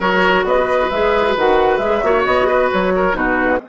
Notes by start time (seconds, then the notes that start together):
0.00 F#3 F#4 A#4 C#5
0.44 B3 B4 D#5
0.90 G#3 G#4 E5
1.36 D#3 F#4 F#5
1.77 G#3 G#4 E5
2.03 A#3 F#4 C#5
2.24 B3 D#5
2.47 B4
2.72 F#3 C#5
2.95 A#4
3.12 B2 D#4 F#4 B4